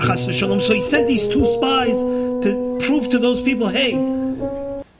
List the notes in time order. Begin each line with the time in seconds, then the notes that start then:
0.01 B2
0.44 B3
0.94 A#3
1.15 G#3
1.40 A#3
1.83 B3
3.91 C4
4.39 C#4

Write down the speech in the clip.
chas v'shalom. So he sent these two spies to prove to those people, hey,